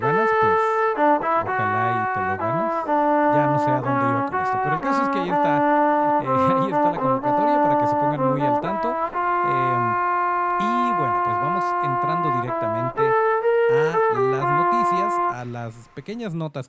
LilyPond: \new Staff \with { instrumentName = "trombone" } { \time 4/4 \tempo 4 = 125 a'2 d'8 e'8 fis'4~ | fis'4 e'4 d'2 | cis'4 fis'4 cis'4 d'4~ | d'4 c'4 d'8 c'8 d'4~ |
d'4 c'8 d'8 e'4 f'4~ | f'1~ | f'2 e'4 a'4 | ais'4 a'8 g'8 f'2 | }